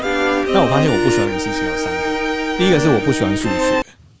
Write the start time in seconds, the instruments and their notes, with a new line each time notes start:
0.00 cello B3, viola D4, violin G4 F5
0.46 cello C4, viola C4, violin D#5
0.85 cello D4, viola F4, violin A#4 A#5
1.26 viola D#4, cello D#4, violin G5
2.58 viola A#3, cello D4
2.99 viola D#4, cello D#4
3.42 cello C4, violin C5 A5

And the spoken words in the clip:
那我发现我不喜欢的事情有三个，第一个是我不喜欢数学，